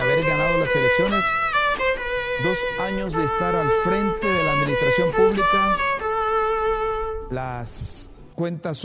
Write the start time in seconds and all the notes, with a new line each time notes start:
0.00 B4
0.22 C5
0.65 B4
1.11 E5
1.53 D5
1.79 C5
1.96 B4
3.13 A4
4.22 C#5
4.67 B4
5.12 A4
5.37 D5
5.77 C#5
6.00 A4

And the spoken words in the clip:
haber ganado las elecciones dos años de estar al frente de la administración pública, las cuentas